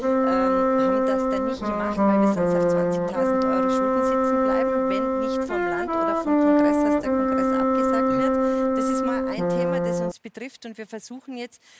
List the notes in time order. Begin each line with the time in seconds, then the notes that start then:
0.00 C4
1.60 G#3
1.96 G3
2.34 F3
3.13 C4
5.48 F4
5.87 E4
6.24 D4
7.03 C4
9.36 F3